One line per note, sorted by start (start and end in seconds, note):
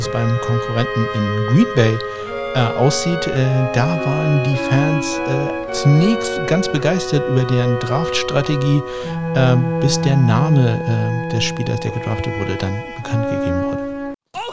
0.00 2.25 G#3
0.00 3.95 G#4
0.00 2.27 C5
0.00 2.25 D#5
2.25 3.38 A#3
2.25 3.41 C#5
2.25 2.81 F5
2.81 3.37 F#5
3.40 4.54 C4
3.40 4.51 D#5
3.40 5.67 G#5
3.95 4.52 F#4
4.51 5.09 C#4
4.51 5.66 E4
4.51 6.77 C#5
5.09 5.66 B3
5.66 6.79 A#3
5.66 9.04 F#4
5.66 6.80 F#5
6.78 9.03 B3
6.78 13.00 B4
6.78 9.05 D#5
9.03 11.86 E3
9.03 14.13 E4
9.03 14.14 G#5
11.93 13.02 E4
13.02 14.14 C#4
13.02 14.14 C#5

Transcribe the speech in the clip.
es beim Konkurrenten in Green Bay äh, aussieht. Äh, da waren die Fans äh, zunächst ganz begeistert über deren Draftstrategie, äh, bis der Name des Spielers, der gedraftet wurde, dann bekannt gegeben wurde. Oh